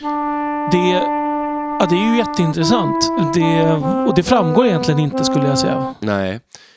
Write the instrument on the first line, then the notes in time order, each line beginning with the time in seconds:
saxophone
0.00 D4
2.57 E4
3.37 D4
3.78 C4
4.23 B3
5.08 C4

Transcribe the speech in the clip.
Det, ja, det är ju jätteintressant. Det, och det framgår egentligen inte skulle jag säga. Nej.